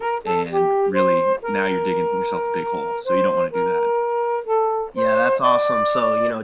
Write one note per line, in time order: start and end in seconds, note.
0.00 0.22 A#4
0.23 0.47 A4
0.49 0.93 G4
0.93 1.39 C5
1.42 3.04 A#4
3.04 3.50 C5
3.50 4.44 A#4
4.44 4.90 A4
4.95 5.41 C5
5.41 6.33 D5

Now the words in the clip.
and really now you're digging yourself a big hole. So you don't want to do that. Yeah that's awesome. So you know